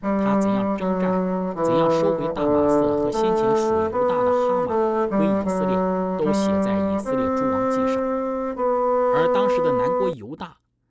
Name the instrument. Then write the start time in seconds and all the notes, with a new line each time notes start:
bassoon
0.02 G3
0.79 F#3
1.54 E3
2.35 D3
3.12 A3
3.91 B3
4.68 A3
5.10 G3
5.44 F#3
6.24 G3
7.04 C4
8.55 B3